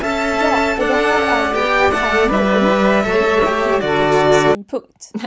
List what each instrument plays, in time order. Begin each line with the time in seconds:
0.00 cello C#4 A4, saxophone E5, violin A5
0.77 cello D4, saxophone D5, violin F#5
1.16 cello C#4
1.52 cello B3 G4, violin G5
1.91 cello A3 A4, violin F#5
2.29 cello G3 B4, violin E5
3.03 cello A3 A4, saxophone C#5
3.45 cello G4
3.80 cello D3 F#4, saxophone A4, violin D5